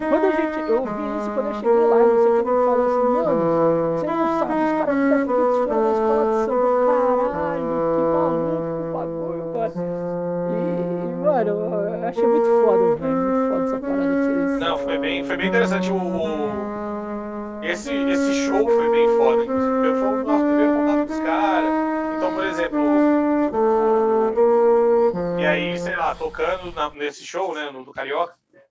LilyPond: \new Staff \with { instrumentName = "bassoon" } { \time 4/4 \tempo 4 = 74 dis'4 gis4 ais4 b4 | e4 e'8 dis'8 cis'8 b8 a4 | b4 e2. | f2. ais4 |
c'4 cis'4 cis4 fis4 | gis2 cis'4 ais4 | c'4 d'4 dis'2 | d'4 a4 ais4 f4 | }